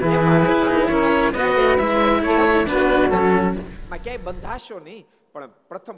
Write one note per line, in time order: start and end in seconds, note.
0.00 0.45 E3
0.00 1.33 E4
0.00 0.89 G#4
0.00 0.87 B4
0.46 0.66 E4
0.66 0.88 D#4
0.87 1.34 C#4
0.87 1.32 A#4
0.87 1.32 C#5
1.32 1.55 B3
1.32 1.78 F#4
1.32 2.21 B4
1.32 1.77 D#5
1.55 1.77 A3
1.77 2.22 G#3
1.77 2.65 E4
1.77 2.22 E5
2.21 2.66 A3
2.21 2.66 A4
2.21 2.66 C#5
2.65 3.11 B3
2.65 3.09 D4
2.65 3.57 F#4
2.65 3.09 B4
3.09 3.55 F#3
3.09 3.58 C#4
3.09 3.54 A4